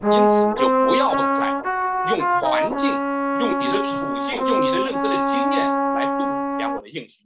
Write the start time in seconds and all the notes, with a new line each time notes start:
0.02 G#3
0.56 C4
1.09 C#4
1.64 F#4
2.19 F4
2.43 D#4
2.73 C#4
4.38 C4
4.90 C#4